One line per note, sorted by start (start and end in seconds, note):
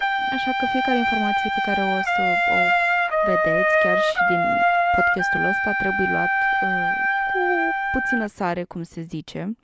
0.00 2.05 G5
2.05 3.09 F5
3.10 4.13 D#5
4.15 5.18 F5
5.18 8.27 G5